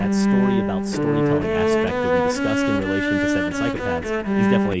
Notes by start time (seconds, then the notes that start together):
0.00 G3
0.95 D3
1.42 A3
1.87 B3
2.35 C#4
2.82 D4
3.52 C#4
3.79 B3
4.03 A3
4.24 G3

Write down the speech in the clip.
that story about storytelling aspect that we discussed in relation to Seven Psychopaths is definitely